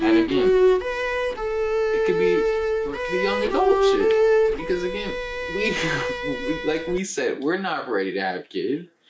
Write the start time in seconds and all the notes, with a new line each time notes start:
0.00 E4
0.30 F#4
0.80 B4
1.36 A4
2.94 B4
3.50 G4
3.99 A4
4.58 B4